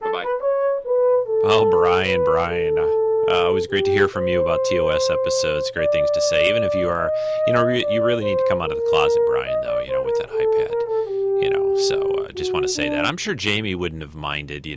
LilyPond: \new Staff \with { instrumentName = "horn" } { \time 4/4 \tempo 4 = 146 a'8 b'8 cis''4 b'4 a'4~ | a'4 b'4 a'2~ | a'4 g'4 c''2~ | c''2 d''2~ |
d''4 dis''2 d''4 | c''4 ais'2 dis''8 d''8 | c''8 ais'8 a'4 ais'8 a'8 g'4~ | g'2 fis'4 d'4 | }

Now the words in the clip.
Bye bye. Oh, Brian, Brian. Uh, uh, it was great to hear from you about TOS episodes. Great things to say. Even if you are, you know, re- you really need to come out of the closet, Brian, though, you know, with that iPad you know. So I uh, just want to say that I'm sure Jamie wouldn't have minded, you